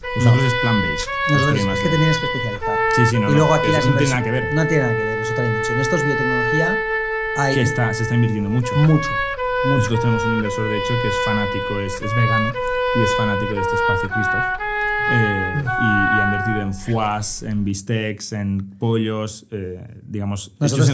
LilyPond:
\new Staff \with { instrumentName = "oboe" } { \time 4/4 \tempo 4 = 115 b'2 cis''4 b'4~ | b'4 a'4 b'2 | a'1~ | a'1~ |
a'8 b'8 cis''4 b'4 ais'4 | b'2. cis''4 | b'2 ais'4 fis'4 | gis'2 fis'2 | }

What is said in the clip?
Vosotros No. es plant-based. Nosotros es que te tienes que especializar. Sí, sí, no, Y no, luego aquí eso las no tiene nada que ver. No tiene nada que ver, es otra dimensión. Esto es biotecnología. Hay Que está, se está invirtiendo mucho. mucho, mucho. Nosotros tenemos un inversor, de hecho, que es fanático, es, es vegano y es fanático de este espacio, Christoph. Eh, Mm. y, y ha invertido en foies, en bistecs, en pollos, eh, digamos, hechos Nosotros en